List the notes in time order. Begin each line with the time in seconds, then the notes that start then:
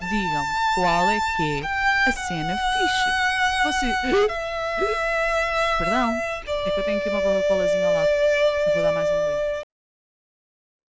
0.00 A5
1.62 G5
2.15 F#5
4.28 E5
6.46 D5